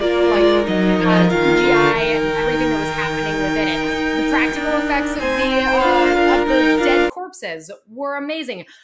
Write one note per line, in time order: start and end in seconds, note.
0.00 0.32 A#3
0.00 0.63 F4
0.00 5.17 A#4
0.00 0.65 D5
0.34 0.67 G#3
0.63 0.99 F#3
0.63 1.27 D#4
0.63 1.30 D#5
0.99 1.32 F3
1.29 1.62 D#3
1.29 1.93 F4
1.29 1.94 F5
1.62 1.95 D3
1.94 3.88 D#3
1.94 5.81 D#4
1.94 5.18 G5
3.88 4.53 D#4
4.53 5.18 D4
5.18 5.82 C4
5.18 6.14 C5
5.18 5.50 G#5
5.50 5.80 G5
5.80 6.46 D4
5.80 6.46 F4
5.80 6.45 F5
6.14 7.10 A#4
6.46 6.79 D#4
6.46 6.78 G5
6.78 7.10 D4
6.78 7.10 F4
6.78 7.10 F5